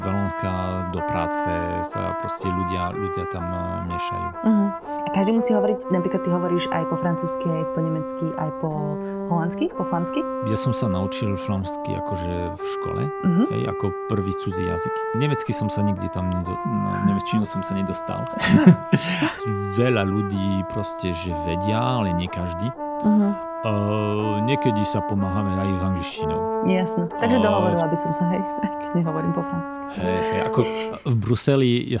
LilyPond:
\new Staff \with { instrumentName = "trombone" } { \time 4/4 \tempo 4 = 62 e'4 d'4 e'8 f'8 g'8 e'8 | f'8 e'8 d'8 b8 c'2~ | c'4 g4 c'2 | d'4 g'2 a'4 |
d'8 e'8 f'4 e'2 | g'4 e'4 d'4 e'8 d'8 | e'4 d'4 cis'4 a4 | d'2 cis'4 a4 | }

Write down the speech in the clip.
Valonska do práce, sa proste ľudia, ľudia tam eh, miešajú. Uh-huh. A každý musí hovoriť, napríklad ty hovoríš aj po francúzsky, aj po nemecky, aj po holandsky, po flámsky? Ja som sa naučil flámsky akože v škole, uh-huh. hej, ako prvý cudzí jazyk. Nemecky som sa nikdy tam, nedo, no, nemeččinu som sa nedostal. Veľa ľudí proste, že vedia, ale nie každý. Uh-huh. Uh, niekedy sa pomáhame aj s angličtinou. Jasné. Takže dohovorila by som sa, hej, keď nehovorím po francúzsky. Hej, hej, ako v Bruseli ja